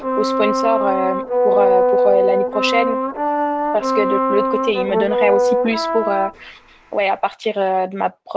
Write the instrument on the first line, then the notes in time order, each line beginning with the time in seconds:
trombone
0.00 C4
1.26 B3
2.51 C4
3.15 D4
3.78 C4
4.72 B3
4.90 A3
5.05 B3
5.69 E4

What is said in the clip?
sponsors euh, pour, euh, pour l'année prochaine. Parce que de l'autre côté, ils me donneraient aussi plus pour, ouais, à partir de ma,